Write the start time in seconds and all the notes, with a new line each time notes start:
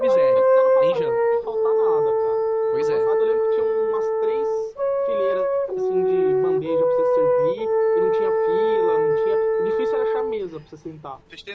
0.00 C5
0.95 A#4
1.43 A4
4.75 C#5
5.68 F#4
6.64 B4
7.57 A4